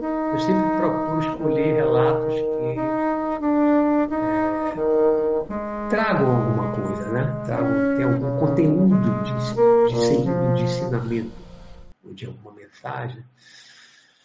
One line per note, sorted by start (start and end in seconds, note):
0.00 1.36 D#4
1.38 2.75 D#3
2.75 3.40 D#4
3.40 4.08 D4
4.09 4.74 D#4
4.74 5.43 D#3
5.49 7.51 G#3
7.51 8.19 C#4
8.19 8.87 C#3
8.89 9.55 G#3
9.55 9.89 A#3
9.91 10.24 A#2
10.24 10.92 F3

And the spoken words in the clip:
Eu sempre procuro escolher relatos que é, tragam alguma coisa, né? Tragam, tem algum conteúdo de, de, de ensinamento, ou de alguma mensagem